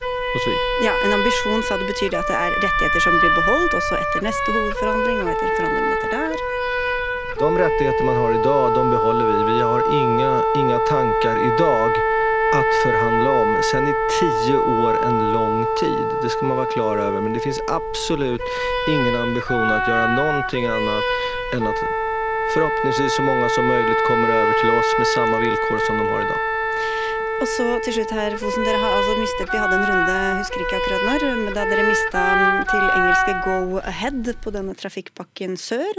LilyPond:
\new Staff \with { instrumentName = "oboe" } { \time 4/4 \tempo 4 = 57 b'2 d''2 | cis''8 b'8 a'4 b'4 a'4~ | a'1~ | a'1~ |
a'4. b'4 fis'4 b'8~ | b'8 a'2.~ a'8~ | a'2. b'4 | fis'4 b'4 a'8 g'8 fis'4 | }